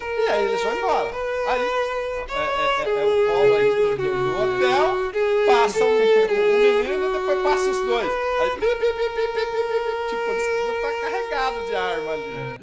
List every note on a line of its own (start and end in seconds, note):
0.00 1.11 A#4
1.11 2.26 B4
2.28 2.84 C#5
2.84 3.98 G#4
3.98 5.12 F#4
5.13 5.70 G#4
5.74 6.28 A4
6.28 6.85 G#4
6.86 8.00 F#4
8.00 8.57 B4
8.60 12.56 A#4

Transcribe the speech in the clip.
e aí eles vão embora. Aí, é, é- é- é o hall aí do, Detector de do, do metais. hotel, passa um, o, o, menino e depois passa os dois. Aí pi, pi, pi, pi, pi, pi, pi, pi. tipo, eles deviam tá estar carregados de arma ali. É.